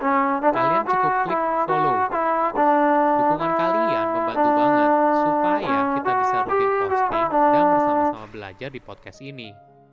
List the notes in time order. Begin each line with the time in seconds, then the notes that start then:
0.00 C#4
0.42 D4
0.53 E4
0.86 F#4
1.28 E4
1.68 F#4
2.12 E4
2.56 D4
3.39 E4
4.34 D4
5.65 C#4
6.04 F#4
6.49 G4
6.89 F#4
7.11 E4
7.30 D4